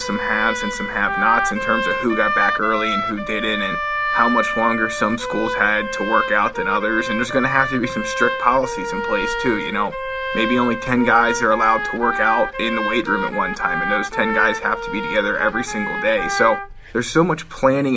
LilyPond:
\new Staff \with { instrumentName = "oboe" } { \time 4/4 \tempo 4 = 115 b'2 g'4 c''4 | d''4 e''4 d''2~ | d''2 b'4 c''4~ | c''8 ais'8 c''4 d''4 c''4~ |
c''8 ais'2~ ais'8 c''4~ | c''4 ais'4 gis'4 g'4 | c''4 ais'8 gis'8 g'4 a'4 | ais'4. gis'16 g'16 gis'4 g'4 | }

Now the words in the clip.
some haves and some have nots in terms of who got back early and who didn't. And how much longer some schools had to work out than others. And there's going to have to be some strict policies in place, too. You know, maybe only 10 guys are allowed to work out in the weight room at one time, and those 10 guys have to be together every single day. So there's so much planning